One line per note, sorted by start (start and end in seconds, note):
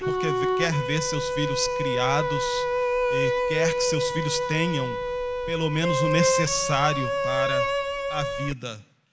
0.00 0.68 F#4
0.70 5.81 B4
5.81 6.46 C5
6.46 8.51 C#5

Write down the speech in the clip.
porque quer ver seus filhos criados e quer que seus filhos tenham pelo menos o necessário para a vida.